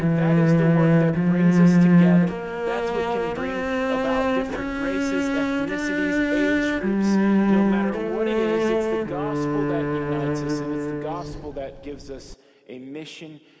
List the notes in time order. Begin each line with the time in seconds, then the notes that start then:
0.00 E3
1.15 F3
2.27 A#3
3.36 C4
4.56 C#4
5.68 D4
6.81 G3
7.92 A3
9.06 D3